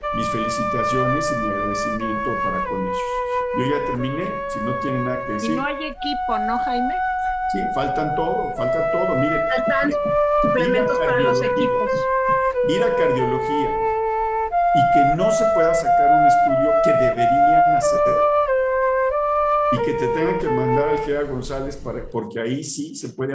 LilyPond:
\new Staff \with { instrumentName = "flute" } { \time 4/4 \tempo 4 = 91 d''2. cis''4 | b'2 cis''2~ | cis''4 fis''2.~ | fis''4 e''2 d''4 |
b'2 c''4 b'4 | a'2 f''4 e''4 | f''4 e''4 f''4 d''4 | c''4 d''4 ais'4 a'4 | }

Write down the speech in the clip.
Mis felicitaciones y mi agradecimiento para con ellos. Yo ya terminé, si no tienen nada que decir. Y no hay equipo, ¿no, Jaime? Sí, faltan todo, falta todo. Mire, faltan suplementos para los equipos. Ir a cardiología y que no se pueda sacar un estudio que deberían hacer y que te tengan que mandar al GEA González para, porque ahí sí se puede